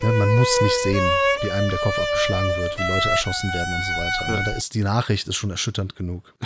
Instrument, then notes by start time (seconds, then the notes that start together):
violin
0.00 B4
0.92 C#5
1.36 D5
2.77 E5
3.24 F#5